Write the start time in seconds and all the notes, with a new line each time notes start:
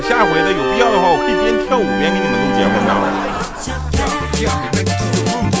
0.00 D#4 G4 A#4 G5
0.29 D4
0.53 C4 D#5 A5
1.10 D4 F#4 D5
1.64 G3 D4 B4 G5